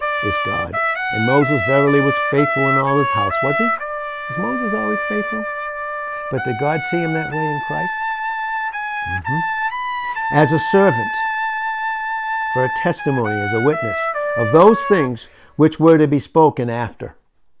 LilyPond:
\new Staff \with { instrumentName = "trumpet" } { \time 4/4 \tempo 4 = 127 d''4. e''8 fis''4 e''4 | d''4 e''4 cis''4 e''4 | d''1~ | d''4. fis''2 a''8~ |
a''2~ a''8 gis''4 a''8~ | a''8 b''4 a''2~ a''8~ | a''2.~ a''8 gis''8 | fis''4 e''4 d''4 cis''4 | }